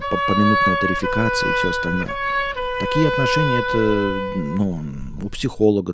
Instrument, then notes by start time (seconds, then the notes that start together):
oboe
0.00 C#5
1.02 B4
2.07 C#5
2.55 B4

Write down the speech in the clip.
поминутная тарификация и все остальное. Такие отношения, это, ну, у психолога